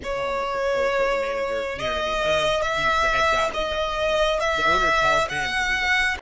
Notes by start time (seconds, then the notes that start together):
0.03 C#5
1.78 D#5
2.62 E5
3.53 D#5
4.40 E5
5.29 F#5